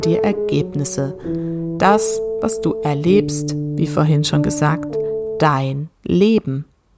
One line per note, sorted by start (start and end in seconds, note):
0.00 0.30 A3
0.31 0.58 G#3
0.58 1.19 F#3
1.24 1.83 E3
1.83 3.05 A3
3.06 4.28 D3
4.32 4.90 D4
4.90 5.51 A3